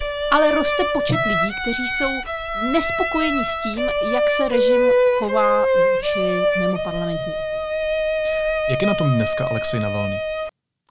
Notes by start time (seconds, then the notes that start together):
0.00 D5
1.12 E5
1.49 F#5
2.25 E5
3.77 D5
4.49 B4
5.28 C5
6.02 D5
6.75 D#5